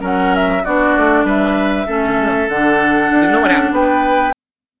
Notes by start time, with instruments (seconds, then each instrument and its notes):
0.00 bassoon F#3, clarinet C#4, oboe A#4, flute F#5
0.35 flute E5
0.64 bassoon B3, clarinet D4, oboe F#4, flute D5
0.96 bassoon A3
1.23 bassoon G3, oboe B4, flute E5
1.86 bassoon A3, clarinet C#4, oboe A4
2.48 bassoon D3, clarinet D4, flute F#5
3.10 bassoon D4
3.42 bassoon C#4
3.71 bassoon B3, oboe B4, flute G5